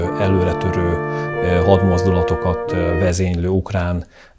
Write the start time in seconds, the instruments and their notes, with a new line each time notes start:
0.00 tuba D3, trombone A3, horn F4, trumpet D5
1.33 tuba A#3, trombone A#3
2.67 tuba D#3, horn F#4, trumpet D#5